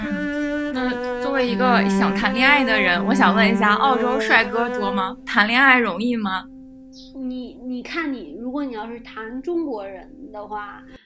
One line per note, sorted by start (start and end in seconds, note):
0.01 0.74 D4
0.74 1.47 B3
1.47 2.20 G3
2.21 2.93 C4
2.93 3.65 G3
3.65 4.38 A3
4.40 5.11 B3
5.11 10.96 C4